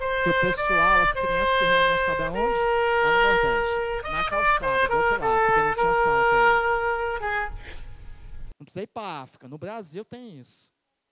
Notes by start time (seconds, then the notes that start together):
0.00 C5
0.57 D5
1.15 C5
2.34 A#4
4.03 D#5
4.31 D5
4.61 C5
4.89 A#4
5.21 A4
5.76 A#4
7.20 G#4